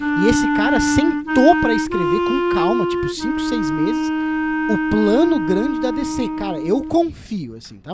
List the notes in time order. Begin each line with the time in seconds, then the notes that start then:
0.00 D4
1.24 D#4
1.88 F4
3.16 D#4